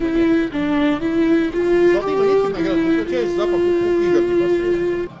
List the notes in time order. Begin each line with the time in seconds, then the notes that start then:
0.00 E4
0.51 D4
1.00 E4
1.53 F4
2.01 G4
2.56 E4
3.06 F4